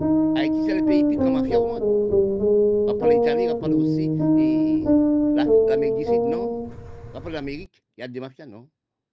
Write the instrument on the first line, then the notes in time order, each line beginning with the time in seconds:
tuba
0.00 D#4
0.86 D4
1.18 C4
1.50 A#3
1.79 G#3
2.10 G3
2.39 G#3
3.00 A#3
3.61 D#3
4.19 D#4
4.85 D4
5.45 A3
6.06 A#3